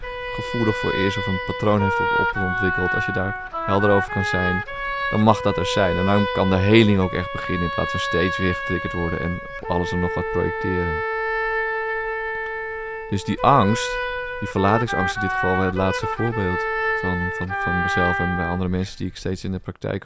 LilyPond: \new Staff \with { instrumentName = "oboe" } { \time 4/4 \tempo 4 = 103 b'2. ais'4 | fis'2 e'8 fis'8 gis'4 | cis''4 b'2. | cis''1~ |
cis''8 a'2.~ a'8~ | a'2. b'4~ | b'4 a'8 g'8 fis'4 b'8 a'16 g'16 | a'2 g'2 | }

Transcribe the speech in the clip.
gevoelig voor is of een patroon heeft op, op ontwikkeld. Als je daar helder over kan zijn, dan mag dat er zijn. En dan kan de heling ook echt beginnen in plaats van steeds weer getriggerd worden en op alles en nog wat projecteren. Dus die angst, die verlatingsangst in dit geval, het laatste voorbeeld van, van, van mezelf en bij andere mensen die ik steeds in de praktijk